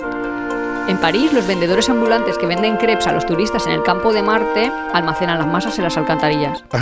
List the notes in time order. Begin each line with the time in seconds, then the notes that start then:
0.00 A#2 D4 F4 A#4
1.66 A#3 F4 A#4 D5
2.50 A3 C5 F5
3.30 A#3 A#4 D5
4.13 D#3 D#4 G5
4.98 D#4
5.38 D4
5.76 C4 C5 A5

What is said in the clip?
En París, los vendedores ambulantes que venden crepes a los turistas en el campo de Marte almacenan las masas en las alcantarillas.